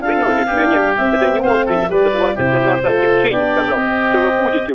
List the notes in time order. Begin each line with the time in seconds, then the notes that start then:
0.00 D4 F4 A4 F5
0.22 C4 E4
0.46 B3 D4 G4
0.74 G3
0.95 C4 E5
1.20 B3
1.42 A3 C5 F5
1.65 F3 A4 E5
1.88 G3 G4 B4 D5
2.13 F4
2.34 C3 E4 G4 C5
2.83 A3 F4 A4
3.30 B3 D4 G4 D5
3.74 C4 D#5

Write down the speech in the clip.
принял решение. Это не он принял, это 20 лет назад Дик Чейни сказал, что вы будете